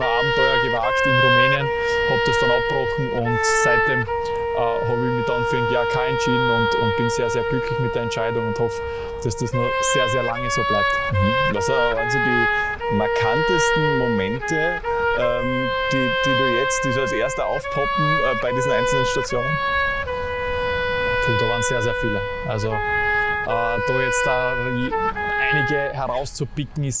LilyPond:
\new Staff \with { instrumentName = "oboe" } { \time 4/4 \tempo 4 = 74 ais'4 c''4 ais'2 | a'4 ais'2.~ | ais'2.~ ais'8. c''16~ | c''8. cis''4 c''8 ais'8 gis'4 ais'16~ |
ais'4.~ ais'16 gis'8 ais'8 c''4~ c''16~ | c''4.~ c''16 cis''4 b'4 cis''16~ | cis''8. b'2.~ b'16 | gis'4 b'4.~ b'16 a'16 gis'4 | }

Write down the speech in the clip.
ein Abenteuer gewagt in Rumänien, habe das dann abgebrochen und seitdem äh, habe ich mich dann für den GAK entschieden und, und bin sehr, sehr glücklich mit der Entscheidung und hoffe, dass das noch sehr, sehr lange so bleibt. Mhm. Was waren so die markantesten Momente, ähm, die, die du jetzt, die so als erster aufpoppen äh, bei diesen einzelnen Stationen? Puh, da waren sehr, sehr viele. Also äh, da jetzt da einige herauszupicken ist